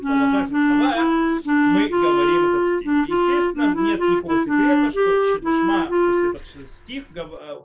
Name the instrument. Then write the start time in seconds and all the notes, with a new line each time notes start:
clarinet
0.00 C#4
0.50 D4
0.93 E4
1.45 D4
1.89 F4
2.83 D4
3.07 F4
3.54 D4
3.74 E4
3.97 F4
4.25 E4
4.45 D4
4.93 G4
5.41 E4
5.87 F4